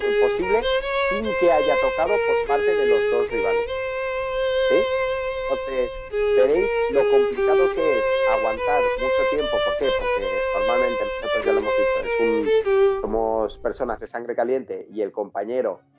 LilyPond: \new Staff \with { instrumentName = "violin" } { \time 4/4 \tempo 4 = 147 gis'4 ais'8 c''8 cis''4 c''4~ | c''4 ais'4 gis'2 | ais'4 c''2.~ | c''2. gis'4 |
ais'4 gis'4 g'4 c''4~ | c''4 b'4 c''4 d''4 | c''8 b'8 c''2~ c''8 d''8 | g'8 c''4 ais'4 a'8 g'4 | }